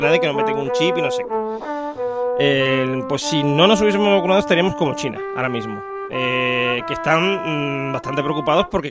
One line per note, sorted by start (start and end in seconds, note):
0.00 0.29 B3
0.33 0.65 A3
0.65 1.27 B3
1.27 1.59 A3
1.64 1.95 D4
1.95 2.57 B3
2.57 3.21 C4
3.21 5.14 D4
5.14 6.11 G4
6.13 6.77 F4
6.78 8.04 E4
8.04 8.68 F4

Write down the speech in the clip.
nada y que no meten un chip y no sé. Eh, pues si no nos hubiésemos vacunado estaríamos como China ahora mismo. Eh, que están mm, bastante preocupados porque